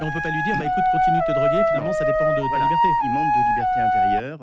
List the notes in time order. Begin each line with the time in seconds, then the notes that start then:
0.00 G#5
0.62 F#5
1.19 E5
1.80 D#5
2.41 A#5
3.01 G#5
3.60 F#5